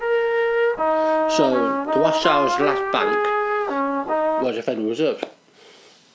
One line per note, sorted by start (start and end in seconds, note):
0.00 0.74 A#4
0.77 1.51 D#4
1.52 1.86 C#4
1.86 2.23 D#4
2.23 2.60 F4
2.60 2.97 G4
2.98 3.69 G#4
3.69 4.06 C#4
4.08 4.45 D#4